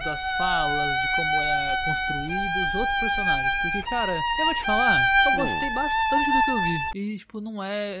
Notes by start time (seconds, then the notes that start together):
0.00 F#5
2.28 G5
3.85 A#5
4.63 G5
5.38 A5